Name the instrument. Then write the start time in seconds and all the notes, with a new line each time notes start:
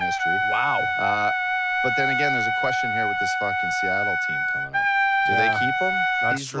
trumpet
0.00 G5
0.19 F#5
4.73 G5
5.54 F#5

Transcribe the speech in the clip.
history. wow. Uh, but then again, there's a question here with this fucking Seattle team coming up. Do Yeah, they keep him? that's He's true.